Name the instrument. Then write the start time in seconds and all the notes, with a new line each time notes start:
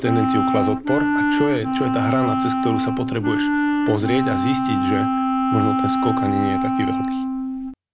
clarinet
0.00 C4
0.83 D4
1.60 C4
3.20 D4
3.98 C4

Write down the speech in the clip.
tendenciu klas odpor a čo je, čo je tá hrana, cez ktorú sa potrebuješ pozrieť a zistiť, že možno ten skok ani nie je taký veľký.